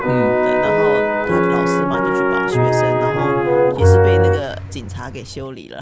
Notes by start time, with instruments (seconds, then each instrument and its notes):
0.00 tuba B3, trombone D#4, horn F#4, trumpet B4
0.62 tuba G#3, horn G#4
1.27 tuba F3, trombone C#4
1.88 tuba F#3, horn F#4, trumpet A#4
2.51 tuba B2, trombone D#4, trumpet G#4
3.13 tuba C#3, trombone C#4, horn F4
3.44 trombone B3
3.76 tuba F#2, trombone A#3, horn C#4, trumpet F#4